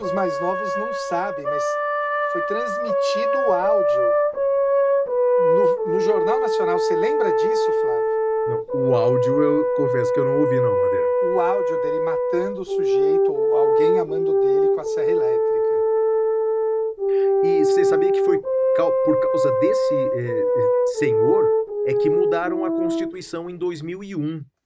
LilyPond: \new Staff \with { instrumentName = "horn" } { \time 4/4 \tempo 4 = 83 cis''2 d''2 | cis''4 d''4 cis''4 b'4 | a'1 | b'1~ |
b'4. g'4 a'4 g'8~ | g'8 a'2. g'8~ | g'4. c''2~ c''8 | b'4 a'4 gis'4 e'4 | }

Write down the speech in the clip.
os mais novos não sabem, mas foi transmitido o áudio no, no Jornal Nacional. Você lembra disso, Flávio? Não, o áudio eu confesso que eu não ouvi, não, Madeira. O áudio dele matando o sujeito ou alguém amando dele com a serra elétrica. E você sabia que foi por causa desse eh, senhor é que mudaram a Constituição em 2001.